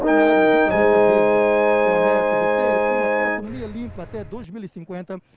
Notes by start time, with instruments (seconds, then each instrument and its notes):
0.00 tuba D#4, trombone D#4, horn A#4, trumpet G5
0.70 tuba G#3, horn C5, trumpet G#5